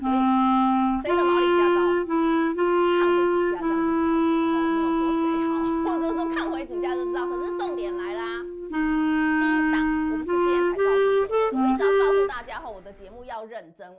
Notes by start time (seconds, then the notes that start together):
0.00 C4
1.06 F4
2.06 E4
2.54 F4
3.58 E4
6.65 F4
8.70 D#4
10.25 F4
10.75 G4
11.29 A4
11.52 C4
11.78 G4